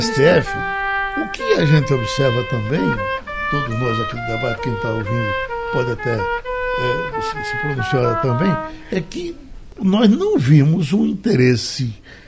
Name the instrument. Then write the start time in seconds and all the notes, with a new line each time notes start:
oboe
0.00 A4
0.44 G4
1.38 C5
1.57 B4
1.80 C5
2.75 A#4
2.96 C5
3.26 D5
3.69 D#5
4.15 F5
4.58 A#4
5.04 C5
5.48 A#4
5.98 G#4
6.16 A#4
6.44 B4
7.12 A4
7.34 G#4
7.77 F#4
8.02 E4
8.25 D#4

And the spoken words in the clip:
STF. O que a gente observa também, todos nós aqui do debate, quem está ouvindo pode até uh, se pronunciar também, é que nós não vimos um interesse